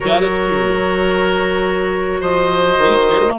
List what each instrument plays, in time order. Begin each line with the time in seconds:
0.00 bassoon F#3, clarinet F#4, oboe A#4, flute C#5
2.20 bassoon F3, oboe C5, flute D#5
2.77 bassoon D#3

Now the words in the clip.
got a skeered. Are you scared of my